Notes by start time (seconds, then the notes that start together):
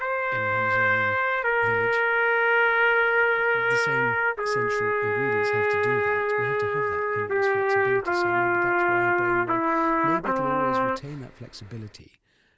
0.00 C5
1.43 A#4
4.37 G#4
7.29 G4
8.05 F4
9.48 E4
10.27 C4